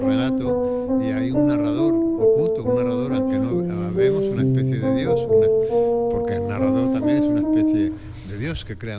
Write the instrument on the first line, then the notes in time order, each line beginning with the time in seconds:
tuba
0.00 C4
0.44 B3
0.87 C4
1.33 D4
1.76 E4
2.18 A3
2.64 B3
3.09 C4
3.50 F3
3.94 G3
4.36 C3
4.82 C4
5.05 A#3
5.27 A3
5.69 A#3
6.57 C4
7.01 D4
7.42 D#4